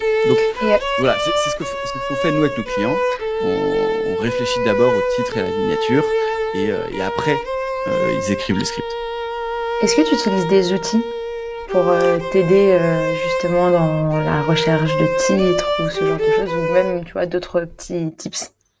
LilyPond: \new Staff \with { instrumentName = "violin" } { \time 4/4 \tempo 4 = 113 a'4 b'8 cis''8 d''4 cis''4~ | cis''4 b'4 a'2 | b'2 a'2~ | a'4 ais'4 c''2 |
ais'1~ | ais'2 g'4 c''4~ | c''2~ c''8 ais'4. | c''4 d''4 g'8 a'8 b'4 | }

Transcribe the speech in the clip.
donc Et, euh, voilà, c'est ce qu'on fait nous avec nos clients. On, on réfléchit d'abord au titre et à la miniature, et, euh, et après euh, ils écrivent le script. Est-ce que tu utilises des outils pour euh, t'aider justement dans la recherche de titres ou ce genre de choses, ou même tu vois d'autres petits tips?